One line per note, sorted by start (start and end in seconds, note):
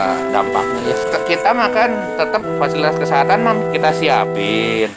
0.00 0.42 C4
0.00 1.62 E4
0.00 0.82 G4
0.00 0.80 E5
0.43 0.81 B3
0.81 1.60 A3
0.81 1.61 C5
0.81 2.41 F#5
1.60 2.40 B3
1.60 2.42 D#4
1.60 2.01 B4
2.03 2.41 A4
2.40 4.80 E3
2.40 4.80 B3
2.40 4.80 G4
2.40 4.80 E5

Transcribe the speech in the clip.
dampaknya ya. Kita makan tetap fasilitas kesehatan man kita siapin.